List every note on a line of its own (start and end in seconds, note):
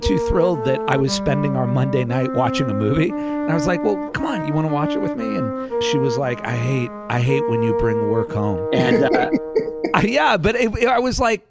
0.00 0.51 A#3
0.51 1.03 A3
1.06 2.06 G3
2.06 3.07 C4
3.07 4.10 D4
4.16 4.66 D#4
4.66 5.17 D4
5.17 5.69 C4
5.69 6.21 A#3
6.21 7.25 G#3
7.26 8.27 A#3
8.27 10.34 D#3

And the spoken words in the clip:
too thrilled that I was spending our Monday night watching a movie. And I was like, "Well, come on, you want to watch it with me?" And she was like, "I hate, I hate when you bring work home." And uh, I- yeah, but it, I was like,